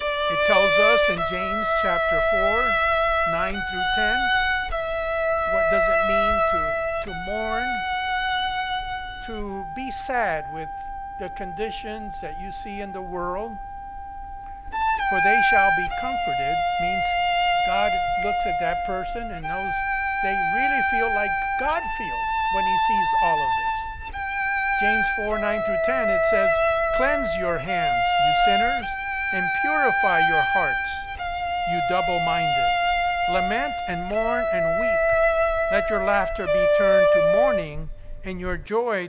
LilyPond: \new Staff \with { instrumentName = "violin" } { \time 4/4 \tempo 4 = 51 d''4 e''2 fis''4 | e''2 fis''2 | g''1~ | g''8 a''16 g''8. f''2~ f''8~ |
f''8 g''2 a''4.~ | a''8 g''4 e''2 f''8~ | f''8 g''2 f''4.~ | f''4 e''2 d''4 | }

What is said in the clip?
it tells us in James chapter 4, 9 through 10, what does it mean to, to mourn, to be sad with the conditions that you see in the world. For they shall be comforted means God looks at that person and knows they really feel like God feels when he sees all of this. James 4 9 through 10, it says, Cleanse your hands, you sinners, and purify your hearts, you double minded. Lament and mourn and weep. Let your laughter be turned to mourning and your joy